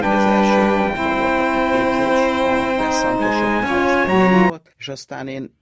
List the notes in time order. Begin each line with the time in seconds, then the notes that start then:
0.00 G3 D4 B4 G5
0.92 C4 E4 C5
2.74 D#4
3.18 G#3 G#5
3.63 C#4 F4 C#5
4.06 F#3 F#4 A#5
4.29 F4